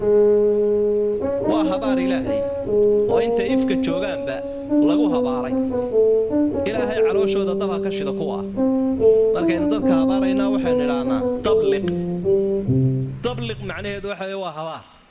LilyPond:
\new Staff \with { instrumentName = "tuba" } { \time 4/4 \tempo 4 = 147 gis2. cis'8 dis'8 | cis'8 c'4 cis'4 gis4 ais8~ | ais8 c'4 cis'2 d'8~ | d'8 b4 c'8 b8 a4 d'8 |
cis'8 b8 a8 g2~ g8~ | g4 c'4 a4 e'8 d'8 | c'2 b4 c'8 b8 | a8 g8 f4 g4 c4 | }